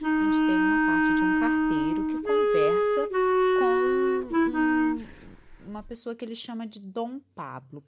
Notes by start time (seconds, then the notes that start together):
0.00 D#4
2.23 G#4
3.10 F#4
4.30 E4
4.50 D#4